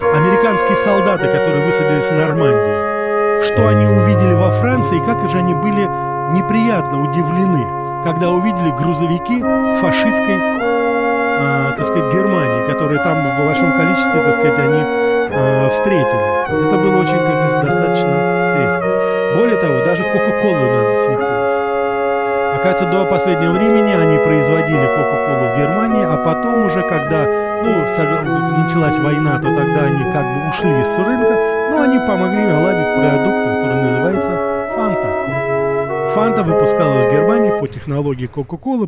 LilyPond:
<<
  \new Staff \with { instrumentName = "trumpet" } { \time 4/4 \tempo 4 = 51 cis''4 fis''4 dis''2 | cis''1 | dis''4 f''4 dis''4 f''4~ | f''8 fis''8 gis''4 fis''4 f''4 |
dis''2 f''2 | e''2 dis''4. e''8 | fis''4 gis''2 fis''4~ | fis''4 e''2 dis''4 | }
  \new Staff \with { instrumentName = "horn" } { \time 4/4 ais'8 c''8 cis''2 c''4 | gis'1~ | gis'1 | ais'4 c''4 ais'8 c''8 cis''4~ |
cis''4 c''4 cis''2 | b'4 cis''4 b'2~ | b'2.~ b'8 gis'8~ | gis'4. fis'8 gis'8 ais'8 c''4 | }
  \new Staff \with { instrumentName = "trombone" } { \time 4/4 f'4 ais'4 gis'4. fis'8 | f'1 | dis'4 cis'4 c'4 cis'4~ | cis'4 dis'8 f'8 fis'4 gis'4 |
ais'4 gis'2.~ | gis'4 fis'2 gis'4 | fis'4 gis'8 fis'8 e'4. dis'8~ | dis'4 cis'8 dis'8 e'8 fis'8 gis'4 | }
  \new Staff \with { instrumentName = "tuba" } { \time 4/4 ais4 fis4 gis4 gis,4 | cis2. cis'4 | c'4 ais4 gis4 cis'8 c'8 | ais4 gis4 dis4 f4 |
fis4 gis4 cis'2 | gis4 ais4 b8 ais8 gis8 fis8 | e8 dis8 e8 fis8 gis8 a8 b4 | c'4 cis'4 cis4 gis4 | }
>>